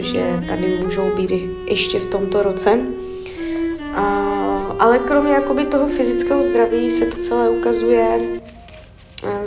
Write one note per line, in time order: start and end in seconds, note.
0.01 0.42 B3
0.42 0.83 D#4
0.83 1.25 G#4
1.28 3.36 F#4
3.36 3.78 E4
3.78 4.61 D4
4.61 5.87 G4
5.87 6.70 F4
6.70 7.12 E4
7.15 8.39 F4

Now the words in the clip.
že tady můžou být ještě v tomto roce. A, ale kromě jakoby toho fyzického zdraví se to celé ukazuje eh,